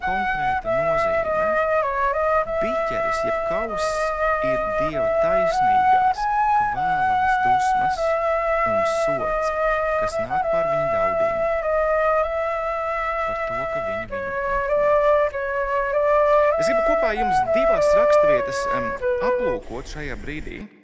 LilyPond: \new Staff \with { instrumentName = "flute" } { \time 4/4 \tempo 4 = 98 fis''4 e''4 dis''4 cis''8 dis''8 | e''2 dis''2 | e''4 fis''4 gis''4 fis''4~ | fis''4 e''2 dis''4~ |
dis''8 e''16 fis''16 e''2 dis''4 | e''2. cis''4 | d''4 cis''4 d''4 e''4 | fis''8 e''8 d''4 cis''4 b'4 | }